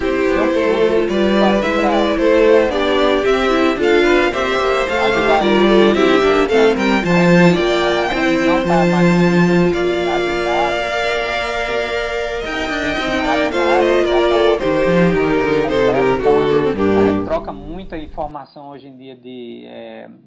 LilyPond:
<<
  \new Staff \with { instrumentName = "violin" } { \time 4/4 \tempo 4 = 111 c''2 d''4 e''8 d''8 | c''4 d''4 e''4 f''4 | e''4 f''4 d''4 e''4 | f''8 g''8 a''4 g''2 |
a''2 f''2~ | f''2. g''4~ | g''4 f''8 dis''8 d''4 c''4 | ais'4 c''8 ais'8 a'4 g'4 | }
  \new Staff \with { instrumentName = "violin" } { \time 4/4 g'4 a'4 b'2 | a'4 g'2 a'8 b'8 | c''2 ais'8 a'8 g'4 | a'8 ais'8 c''4 d''4 c''4~ |
c''2 d''2~ | d''2. dis''4~ | dis''8 d''8 c''4 ais'8 a'8 g'4~ | g'4 a'8 g'8 fis'4 d'4 | }
  \new Staff \with { instrumentName = "viola" } { \time 4/4 e'4. f'4. e'4~ | e'4 d'4 c'8 e'8 f'4 | g'4 a'8 g'8 f'4 e'8 d'8 | c'4 f'2 e'4 |
f'1 | ais'1 | dis'4 f'2 dis'4~ | dis'2 a8 ais16 c'16 ais4 | }
  \new Staff \with { instrumentName = "cello" } { \time 4/4 c'8 b8 a4 g4 gis4 | a4 b4 c'4 d'4 | c'8 ais8 a4 g4 c'8 ais8 | a8 g8 f4 ais4 c'4 |
f2 ais2~ | ais2. dis'8 d'8 | c'8 ais8 a4 ais4 dis8 f8 | dis8 d8 c4 d4 g,4 | }
>>